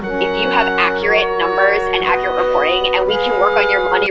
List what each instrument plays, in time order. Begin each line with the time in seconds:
0.00 double bass F#3, saxophone C#4, horn A#4, oboe F#5
1.01 saxophone F#4, oboe C#5
2.03 double bass B3, horn B4, oboe D#5
3.08 double bass G#3, saxophone G#4, oboe F5